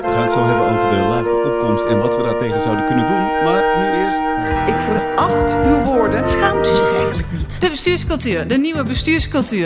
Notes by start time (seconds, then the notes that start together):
0.00 A3 F4 C5 F5
0.30 A#4
0.61 C5
1.22 A#3 A#4 D5
1.85 A#2
2.46 D#3 D#4 G5
5.24 A#3 D4 F5
5.88 C4 D#4 D#5
6.20 F4 A4
6.50 A#3 G4 A#4